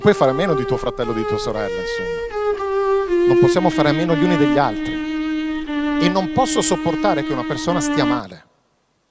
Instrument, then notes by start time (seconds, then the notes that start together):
viola
0.00 G4
1.02 G#4
1.54 A#4
2.30 G#4
2.58 G4
3.07 F4
3.56 D#4
4.09 D4
4.62 D#4
5.66 D4
6.15 D#4
7.68 D4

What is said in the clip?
puoi fare a meno di tuo fratello o di tua sorella, insomma. Non possiamo fare a meno gli uni degli altri. E non posso sopportare che una persona stia male.